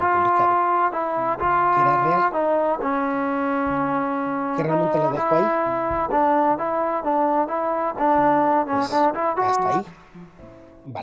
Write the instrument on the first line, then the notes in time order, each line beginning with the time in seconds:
trombone
0.00 F4
0.92 E4
1.39 F4
2.32 D#4
2.81 C#4
4.67 D#4
5.15 E4
6.11 D4
6.57 E4
7.03 D4
7.47 E4
7.98 D4
8.66 C#4
8.90 D4
9.14 E4
9.36 F#4